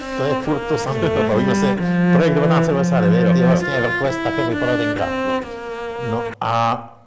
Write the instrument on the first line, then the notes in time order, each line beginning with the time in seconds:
cello
0.00 C4
0.44 A#3
0.88 A3
1.31 G3
1.79 F3
2.24 E3
2.70 F3
3.60 F4
4.08 E4
4.52 D4
4.98 C4
5.42 A#3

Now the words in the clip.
To je furt to samé. Bavíme se, projekt 1999 Jo, je jo, vlastně jo. EverQuest tak, jak vypadal tenkrát. No. No a